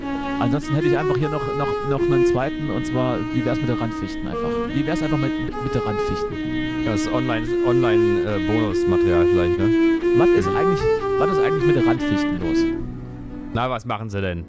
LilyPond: \new Staff \with { instrumentName = "viola" } { \time 4/4 \tempo 4 = 150 cis'4. dis'8 f'8 fis'8 gis'4~ | gis'4 f'4 dis'2~ | dis'2~ dis'8. ais4 dis'16~ | dis'4.~ dis'16 gis'2 dis'16~ |
dis'2~ dis'8. f'4~ f'16~ | f'8. dis'4 f'2~ f'16 | e'4 f'4 g'4 a'8 g'8~ | g'4 f'8 e'8 d'4 e'4 | }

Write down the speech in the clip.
Ansonsten hätte ich einfach hier noch, noch, noch einen zweiten und zwar, wie wär's mit der Randfichten einfach? Wie wär's einfach mit, mit, mit der Randfichten? Das ist Online- Online-Bonusmaterial vielleicht, ne? Was Für ist die- eigentlich, was ist eigentlich mit der Randfichten los? Na, was machen sie denn?